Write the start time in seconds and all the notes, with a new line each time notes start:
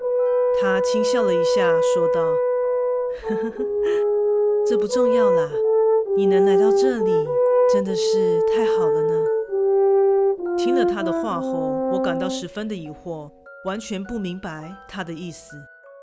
0.00 B4
3.22 A4
3.55 G#4
4.88 B4
5.50 A4
6.05 G4
6.97 A4
7.25 B4
7.86 A4
9.48 G4
10.38 F4
10.97 E4
11.28 C4